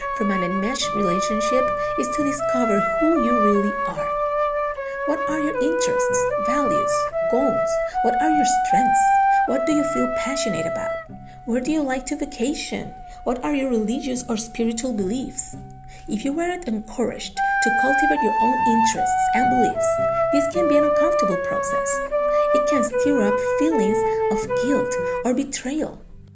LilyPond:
\new Staff \with { instrumentName = "flute" } { \time 4/4 \tempo 4 = 76 cis''4 d''2 e''4 | d''8 cis''8 d''4 cis''4 b'4 | d''4 e''4 fis''4 g''4 | e''2 fis''2~ |
fis''1~ | fis''2 g''4 a''4 | fis''4 e''4 d''4 cis''4 | d''4 b'4 a'4 b'4 | }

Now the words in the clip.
from an enmeshed relationship is to discover who you really are. What are your interests, values, goals? What are your strengths? What do you feel passionate about? Where do you like to vacation? What are your religious or spiritual beliefs? If you weren't encouraged to cultivate your own interests and beliefs, this can be an uncomfortable process. It can stir up feelings of guilt or betrayal.